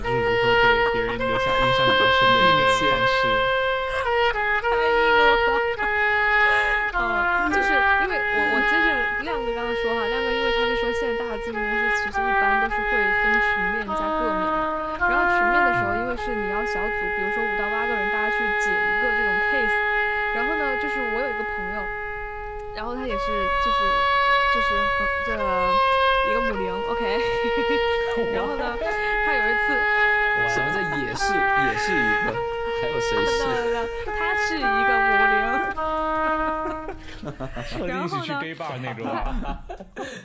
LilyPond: \new Staff \with { instrumentName = "oboe" } { \time 4/4 \tempo 4 = 52 ais'4 c''2~ c''8 ais'16 gis'16 | ais'4 gis'4 f'8 g'8 gis'4 | ais'2 gis'8 g'8 gis'4 | dis'4 f'4 gis'2~ |
gis'1 | cis''2 c''4 ais'4~ | ais'4 gis'2 g'8 gis'8 | ais'4. gis'8 g'4 dis'4 | }